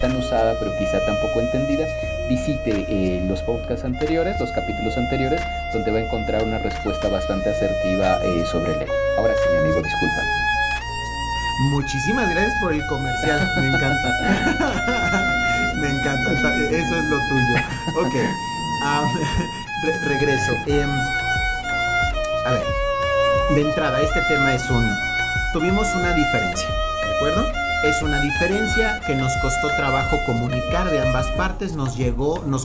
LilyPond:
\new Staff \with { instrumentName = "violin" } { \time 4/4 \tempo 4 = 61 dis''1 | f''2. dis''4~ | dis''4 cis''4 gis''4 ais''4 | gis''4 fis''2 f''4 |
fis''4 gis''4 ais''2 | gis''4 fis''4 f''8 dis''8 cis''4 | dis''8 f''8 fis''4 f''4 dis''4 | f''8 fis''16 gis''16 fis''8 f''4. dis''4 | }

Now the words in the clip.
tan usada pero quizá tan poco entendida, visite los podcasts anteriores, los capítulos anteriores, donde va a encontrar una respuesta bastante asertiva sobre el ego. Ahora sí, mi amigo, disculpa. Muchísimas gracias por el comercial, me encanta. me encanta, eso es lo tuyo. Ok, regreso. Em, a ver, de entrada, este tema es un... Tuvimos una diferencia, ¿de acuerdo? Es una diferencia que nos costó trabajo comunicar de ambas partes, nos llegó, nos